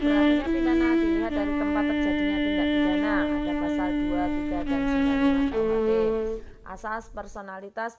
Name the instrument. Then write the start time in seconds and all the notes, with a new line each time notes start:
viola
0.00 D4
0.45 E4
1.29 D4
4.66 C#4
5.52 A3